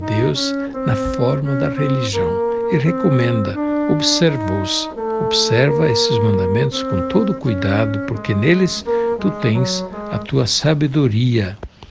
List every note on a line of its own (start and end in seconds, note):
0.00 0.33 D#4
0.33 0.68 C#4
0.72 1.42 C4
1.42 1.75 C#4
1.75 2.10 C4
2.12 2.83 A#3
2.83 3.54 C4
3.54 4.24 D4
4.25 4.95 D#4
4.95 5.66 A3
5.66 6.70 A#3
6.70 7.41 C4
7.44 8.12 C#4
8.12 8.82 G#3
8.85 9.17 A#3
9.17 9.52 G#3
9.53 9.89 F#3
9.90 10.26 G#3